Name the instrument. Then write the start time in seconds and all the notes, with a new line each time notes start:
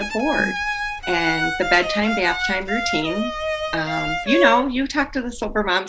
violin
0.00 G#5
0.10 A5
0.19 G#5
1.02 F#5
1.61 F5
1.82 D#5
2.03 F5
2.21 F#5
2.68 F5
3.03 D#5
3.86 F5
4.25 C#5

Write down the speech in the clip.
of bored. And the bedtime, bath time routine um, you know, you talked to the sober mom